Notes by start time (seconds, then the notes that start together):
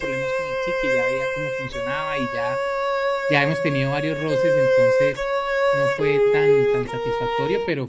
0.00 C5
1.71 C#5
4.28 C5
5.15 C#5
5.98 G#4
6.87 A#4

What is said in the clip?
problemas con el chique, ya veía cómo funcionaba y ya, ya hemos tenido varios roces, entonces no fue tan, tan satisfactorio, pero